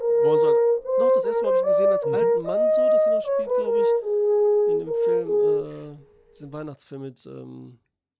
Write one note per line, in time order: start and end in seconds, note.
0.00 0.81 A#4
0.84 1.23 C5
1.23 1.43 A#4
1.43 1.63 C5
1.63 2.02 D5
2.02 2.43 A#4
2.44 3.24 D#5
3.24 3.44 C#5
3.46 3.64 B4
3.64 4.02 A#4
4.02 4.82 G#4
4.86 5.25 A#4
5.25 5.65 G#4